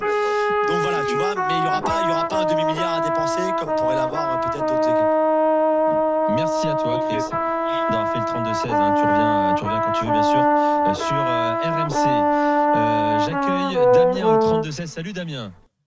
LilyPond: \new Staff \with { instrumentName = "trombone" } { \time 4/4 \tempo 4 = 131 gis'2. fis'4 | e'4 dis'4 e'2 | dis'4 e'4 dis'2~ | dis'1 |
e'2. d'4~ | d'4 e'4 d'2 | e'2 d'2~ | d'4 cis'4 b4 a4 | }